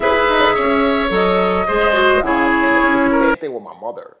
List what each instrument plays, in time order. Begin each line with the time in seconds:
0.00 bassoon E4, clarinet G#4, oboe B4, flute E5
0.29 bassoon D#4
0.54 bassoon C#4, oboe C#5
1.09 bassoon F#3, clarinet A4, flute D#5
1.67 bassoon G#3, clarinet G#4, oboe C5
1.93 clarinet F#4
2.22 bassoon C#3, clarinet E4, oboe G#4, flute C#5
2.81 bassoon C#4
3.11 oboe A#4